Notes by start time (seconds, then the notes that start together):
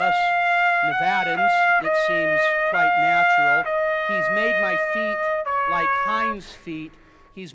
0.00 F5
0.90 F#5
1.36 F5
1.83 D#5
2.73 F5
3.65 D#5
5.45 C#5